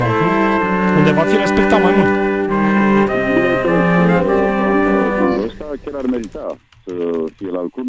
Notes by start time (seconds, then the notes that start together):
0.00 A3 E4 A4 C5
0.27 G3
0.60 F#3 D4
1.15 G3 G4 B4
2.47 D#3 G3 C5
2.80 D3
3.07 C3 C4 D#5
3.64 F3 G#4 D5
4.07 F5
4.22 G3 G4 D5
4.83 B3
5.13 F4